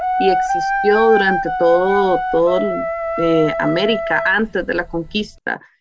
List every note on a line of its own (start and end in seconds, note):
0.00 0.47 F#5
0.47 1.44 G5
1.44 2.41 F#5
2.45 4.39 E5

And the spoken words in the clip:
y existió durante todo, todo eh, América antes de la conquista,